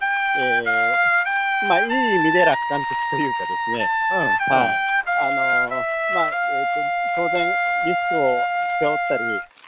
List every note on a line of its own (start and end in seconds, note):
0.00 0.63 G5
0.65 1.25 F5
1.25 1.88 G5
1.89 2.52 A5
2.52 3.78 A#5
3.78 4.39 A5
4.39 5.02 G5
5.05 5.68 F5
5.70 6.31 E5
6.31 9.47 F5